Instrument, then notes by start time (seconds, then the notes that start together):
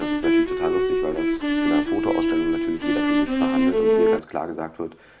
viola
0.00 D4
0.23 E4
0.45 F#4
1.16 E4
1.40 D4
1.85 E4
2.81 D4
3.26 C4
3.71 A3